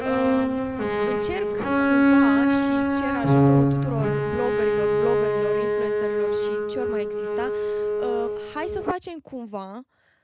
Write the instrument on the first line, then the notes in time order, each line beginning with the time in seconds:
double bass
0.00 C4
0.79 G#3
1.63 C#4
3.24 C#3
4.01 G#3